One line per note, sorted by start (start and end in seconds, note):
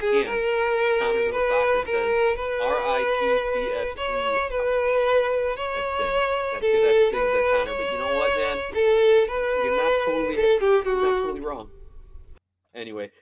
0.00 0.25 G#4
0.25 1.31 A#4
1.31 1.84 B4
1.86 2.36 A#4
2.36 3.95 B4
3.97 4.50 C#5
4.50 5.56 B4
5.56 6.61 C#5
6.61 7.13 A4
7.13 7.66 B4
7.66 8.72 C#5
8.74 9.27 A4
9.27 10.33 B4
10.36 10.60 A4
10.60 10.84 G4
10.84 11.37 F#4